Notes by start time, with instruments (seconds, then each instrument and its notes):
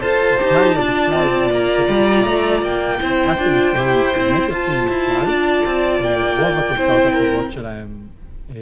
0.00 cello F4, viola A4, violin C5 A5
0.38 cello D#4, viola G4
0.74 cello D4, viola F4, violin D5
1.12 cello C4
1.50 cello A#3, violin A#5
1.88 cello G3
2.25 cello A3
2.61 cello A#3, violin G5
2.99 cello C4, viola E4, violin C5
3.37 cello D4, viola F4
3.75 cello E4, viola G4
4.13 cello C4, viola E4
4.50 cello F4, viola F4, violin A5
4.88 cello E4
5.24 cello D4, violin D5
5.65 cello C4
6.00 cello A#3, violin G5
6.75 cello C4, viola E4, violin C5
7.12 violin A#4